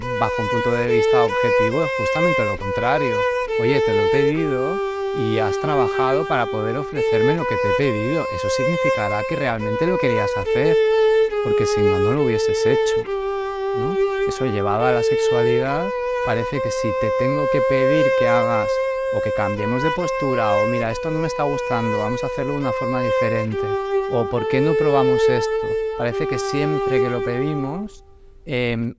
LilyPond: \new Staff \with { instrumentName = "violin" } { \time 4/4 \tempo 4 = 69 b'4 a'8 b'8 c''4 b'4 | a'4 g'2. | a'8 b'8 c''2 b'4 | a'4 gis'4 a'4 g'4~ |
g'4 a'4 b'4 c''4~ | c''2~ c''8 b'8 c''4 | b'2 c''4 g'4 | a'2 g'2 | }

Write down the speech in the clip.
bajo un punto de vista objetivo es justamente lo contrario. Oye, te lo he pedido, y has trabajado para poder ofrecerme lo que te he pedido. Eso significará que realmente lo querías hacer, porque si no, no lo hubieses hecho, ¿no? Eso llevado a la sexualidad, parece que si te tengo que pedir que hagas o que cambiemos de postura, o mira, esto no me está gustando, vamos a hacerlo de una forma diferente, o ¿por qué no probamos esto? Parece que siempre que lo pedimos, em,